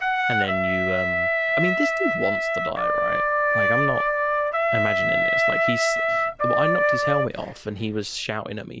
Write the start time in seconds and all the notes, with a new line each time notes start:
0.00 F#5
0.47 E5
2.76 D5
4.52 E5
6.39 D5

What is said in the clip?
and then you um. I mean, this dude wants to die, right? Like, I'm not imagining this. Like, he's. Well, I knocked his helmet off, and he was shouting at me.